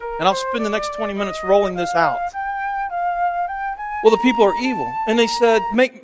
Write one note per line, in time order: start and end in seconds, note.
0.00 0.28 A#4
0.30 0.57 C5
0.57 1.15 D5
1.15 1.73 D#5
1.74 2.32 F5
2.33 2.90 G5
2.90 3.47 F5
3.47 3.76 G5
3.76 4.04 G#5
4.04 4.62 A#5
4.63 5.16 A5
5.16 5.74 A#5